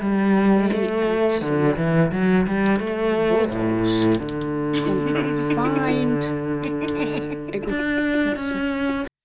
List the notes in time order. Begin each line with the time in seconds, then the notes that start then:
0.00 G3
0.72 A3
1.41 D3
1.76 E3
2.11 F#3
2.46 G3
2.79 A3
3.50 A2
4.19 D3
7.69 D4
8.36 C#4